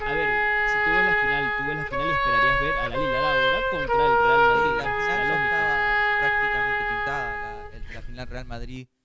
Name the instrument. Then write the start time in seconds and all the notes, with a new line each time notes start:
oboe
0.00 G#4
1.91 C#5
2.93 C5
3.88 A#4
4.83 G#4